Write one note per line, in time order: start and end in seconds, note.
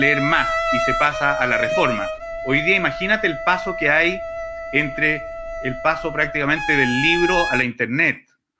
0.00 1.09 E5
1.11 2.19 D#5
2.19 6.55 E5
6.55 7.64 G#5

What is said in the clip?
leer más y se pasa a la reforma. Hoy día imagínate el paso que hay entre el paso prácticamente del libro a la internet.